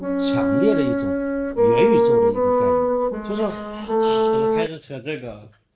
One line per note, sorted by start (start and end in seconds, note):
0.00 1.55 C#4
1.55 2.33 A#3
2.33 3.10 B3
3.10 3.86 G#3
3.86 4.64 A3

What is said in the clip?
强烈的一种元宇宙的一个概念，就是说怎 么开始扯这个？